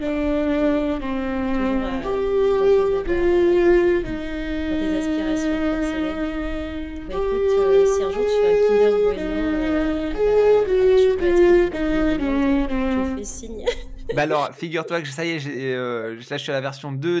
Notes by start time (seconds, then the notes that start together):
0.00 D4
1.00 C4
2.03 G4
3.06 F4
4.03 D#4
7.11 G4
8.13 G#4
9.15 D#4
10.14 G#4
10.65 F#4
11.20 F4
11.73 D#4
12.18 C#4
12.67 C4